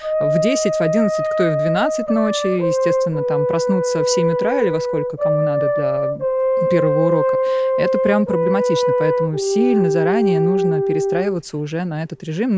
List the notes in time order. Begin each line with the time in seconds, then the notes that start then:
0.00 D#5
2.07 D5
2.59 C5
3.11 B4
5.17 D5
6.20 C5
8.27 B4
9.32 G4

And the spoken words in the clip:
в 10, в 11, кто и в 12 ночи, естественно, там проснуться в 7 утра или во сколько кому надо для первого урока. Это прям проблематично, поэтому сильно заранее нужно перестраиваться уже на этот режим.